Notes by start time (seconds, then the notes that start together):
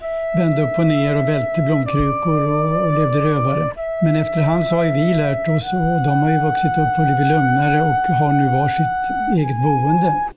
0.00 E5
1.85 D5
3.75 E5
5.60 F#5
9.36 G#5